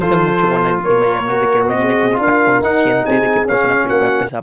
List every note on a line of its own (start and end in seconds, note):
0.00 0.83 F3
0.00 1.26 F4
0.00 0.84 A4
0.00 0.81 C5
0.83 1.67 A#3
0.83 1.78 A#4
0.83 1.67 C#5
1.27 2.11 F#4
1.67 2.18 C4
1.67 2.20 D#5
1.80 2.20 G#4
2.12 2.60 D4
2.12 2.63 F4
2.20 3.03 A#4
2.20 2.63 F5
2.60 3.02 D#4
2.60 3.47 D#4
2.60 3.05 F#5
3.03 3.44 C4
3.03 3.85 G#4
3.03 3.47 G#5
3.44 3.86 C#4
3.44 4.29 C#4
3.44 3.88 F5
3.85 4.29 A#3
3.85 4.27 F#4
3.85 4.29 F#5